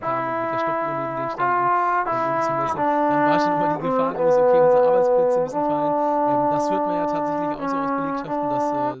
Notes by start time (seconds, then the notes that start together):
0.02 E4
1.38 F4
2.06 E4
2.76 D4
3.79 C4
4.15 B3
5.51 D4
7.57 C#4
8.26 D4